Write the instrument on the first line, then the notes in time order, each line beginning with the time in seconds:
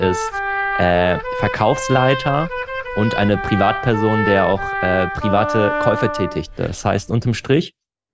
oboe
0.00 A4
0.31 G4
0.93 A4
1.23 B4
1.58 C5
2.49 B4
2.67 C5
2.84 B4
3.32 G4
3.92 A4
4.56 G4
5.19 D4